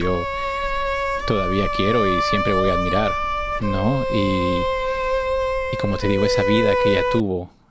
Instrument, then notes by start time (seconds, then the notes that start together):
viola
0.01 C#5
1.20 D5
3.62 C5
6.00 B4